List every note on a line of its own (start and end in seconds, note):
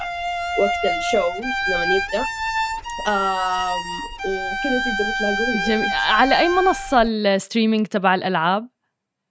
0.00 1.41 F5
1.41 2.08 G5
2.08 2.79 A5
2.83 4.18 A#5
4.18 7.00 G5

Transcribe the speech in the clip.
وقت ال show لما يبدأ. وكذا تقدروا تلاقوني. جميل. على أي منصة ال streaming تبع الألعاب؟